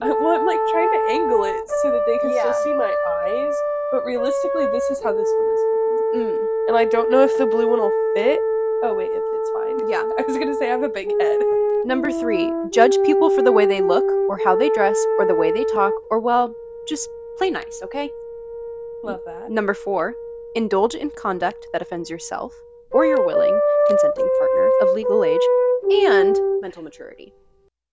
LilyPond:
\new Staff \with { instrumentName = "horn" } { \time 4/4 \tempo 4 = 72 a'2 d''2~ | d''4 cis''4 a'2~ | a'1~ | a'4~ a'16 gis'4 e'4 g'8.~ |
g'4~ g'16 a'2 ais'8.~ | ais'1~ | ais'2.~ ais'8 c''8 | d''4 c''4 b'4 g'4 | }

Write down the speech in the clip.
I, well, I'm like trying to angle it so that they can Yeah. still see my eyes. But realistically, this is how this one is fitting. mm, And I don't know if the blue one will fit. Oh wait, it fits fine. yeah. I was gonna say I have a big head. Number three, judge people for the way they look, or how they dress, or the way they talk, or well, just play nice, okay? Love that. Number four, indulge in conduct that offends yourself or your willing, consenting partner of legal age and mental maturity.